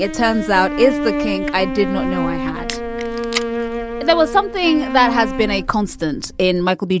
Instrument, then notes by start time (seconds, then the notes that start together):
viola
0.00 D#4
0.54 D4
1.57 C4
2.54 A#3
4.62 C4